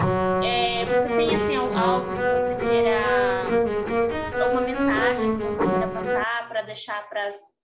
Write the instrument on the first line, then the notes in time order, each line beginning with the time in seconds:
double bass
0.00 F#3
0.86 B3
1.06 A#3
1.31 G#3
1.74 F#3
2.16 B3
2.61 A#3
3.02 B3
3.48 A#3
3.65 G#3
3.88 A#3
4.11 D#4
4.32 B3
4.74 C#4
4.99 B3
5.17 A3
5.38 G#3
5.64 F#3
6.04 B3